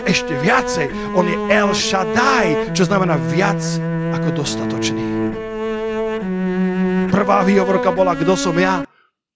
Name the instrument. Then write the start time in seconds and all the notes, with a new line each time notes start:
cello
0.00 B3
0.91 G#3
1.80 A3
2.66 E3
4.45 A2
5.33 A3
6.20 F#3
7.10 B3
7.97 C#4